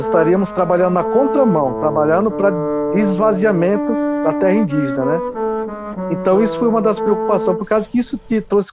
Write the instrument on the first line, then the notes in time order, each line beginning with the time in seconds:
bassoon
0.00 A3
0.33 G#3
0.98 A3
1.61 A2
2.27 D3
3.71 D4
4.67 C#4
4.99 B3
5.34 A3
5.65 G#3
5.95 F#3
6.29 E3
6.94 A3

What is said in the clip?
estaríamos trabalhando na contramão, trabalhando para esvaziamento da terra indígena, né? Então, isso foi uma das preocupações, por causa que isso te trouxe